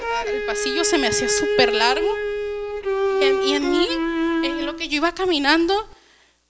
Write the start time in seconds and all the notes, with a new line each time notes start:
0.00 A#4
0.24 G#4
2.83 G4
3.62 F4
3.87 E4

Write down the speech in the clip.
el pasillo se me hacía súper largo y en, y en mí, en lo que yo iba caminando,